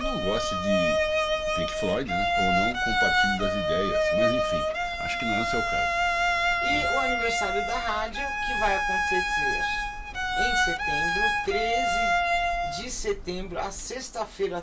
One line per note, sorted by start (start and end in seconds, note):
0.00 2.02 D#5
2.08 2.74 F5
2.74 3.39 F#5
3.39 4.74 D#5
4.74 8.11 F5
8.14 10.14 G#5
10.14 10.79 F#5
10.79 11.46 G#5
11.50 12.85 F5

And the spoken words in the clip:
não goste de Pink Floyd, né? Ou não compartilhe das ideias. Mas enfim, acho que não é o seu caso. E o aniversário da rádio, que vai acontecer em setembro, 13 de setembro, a sexta-feira